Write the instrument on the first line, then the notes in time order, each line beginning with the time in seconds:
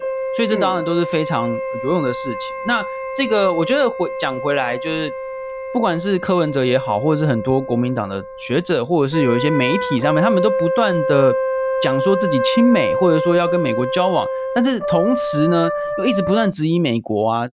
horn
0.00 C5
9.11 B4
10.00 C5
14.79 D5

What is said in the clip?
所以这当然都是非常有用的事情。那这个我觉得回讲回来就是。不管是柯文哲也好，或者是很多国民党的学者，或者是有一些媒体上面，他们都不断的讲说自己亲美，或者说要跟美国交往，但是同时呢，又一直不断质疑美国啊。